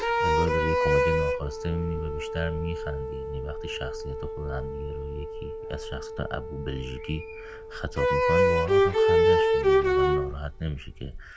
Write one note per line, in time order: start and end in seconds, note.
0.00 0.47 A#4
0.47 1.39 B4
1.39 7.95 A4
7.96 8.66 B4
8.68 8.91 G4
8.93 9.63 A4
9.63 9.84 G4
9.84 10.31 F#4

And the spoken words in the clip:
انگار داره یه کمدی ناخواسته می‌بینی و بیشتر میخندی. یعنی وقتی شخصیت خود هم دیگه رو یکی از شخصیت ابو بلژیکی خطاب می‌کنن واقعا آدم خندهش می‌گیره آدم ناراحت نمیشه که